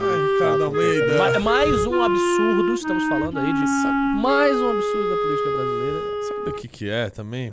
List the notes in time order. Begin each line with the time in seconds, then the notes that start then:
0.00 G4
0.71 G#4
0.94 A#4
1.43 G#4
1.89 F4
2.80 D#4
3.32 C#4
4.25 G#4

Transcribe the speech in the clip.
Ai, que Ricardo tá. Almeida. Ma- mais um absurdo, estamos falando aí de Sabe, mais um absurdo da política brasileira. sabe o que que é também?